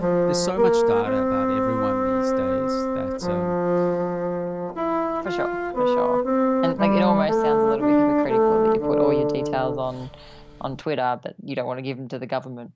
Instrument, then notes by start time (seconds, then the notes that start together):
bassoon
0.00 F3
0.56 A#3
1.04 C4
3.20 F3
4.75 E4
5.24 F4
5.73 B3
6.23 C4
6.77 G3
7.26 A3
7.79 D4
8.27 A3
8.78 D3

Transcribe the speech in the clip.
there's so much data about everyone these days that. Um, For sure, for sure. And like it almost sounds a little bit hypocritical that you put all your details on on Twitter, but you don't want to give them to the government.